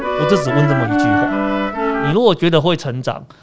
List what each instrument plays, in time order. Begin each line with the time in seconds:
0.00 bassoon B3, clarinet F#4, oboe B4, flute D5
0.44 bassoon C#4, clarinet E4, oboe A4, flute E5
0.68 oboe G4
0.85 bassoon D4, clarinet D4, oboe F#4, flute F#5
1.27 bassoon G3, oboe B4, flute E5
1.72 bassoon A3, clarinet C#4, oboe A4
1.93 oboe G4